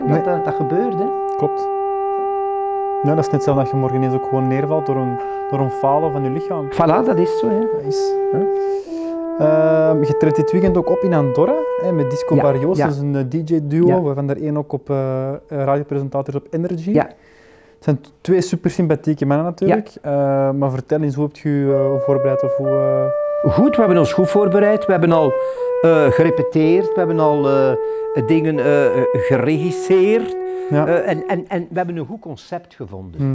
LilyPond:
\new Staff \with { instrumentName = "horn" } { \time 4/4 \tempo 4 = 61 g'1~ | g'2. a'4 | g'4 e'4 a'4 b'4~ | b'4 a'2.~ |
a'1~ | a'2 cis''4 d''4~ | d''4. c''8 b'4 a'4~ | a'4 b'4 fis'2 | }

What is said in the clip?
Dat, Nee. dat, dat gebeurt. Hè? Klopt. Ja, dat is net zo dat je morgen ineens ook gewoon neervalt door een, door een falen van je lichaam. Voilà, dat is zo. Hè? Dat is. Ja. Ehm, je treedt dit weekend ook op in Andorra hè, met Disco Ja, Barrios, ja. dat is een eh, DJ-duo, Ja. waarvan er één ook op radiopresentators op Energy. Ja. Het zijn twee super sympathieke mannen natuurlijk. Eh, maar vertel eens, hoe heb je je eh, voorbereid of hoe... Goed, we hebben ons goed voorbereid. We hebben al eh, gerepeteerd, we hebben al eh, dingen eh, geregisseerd. ja. En, en, en we hebben een goed concept gevonden.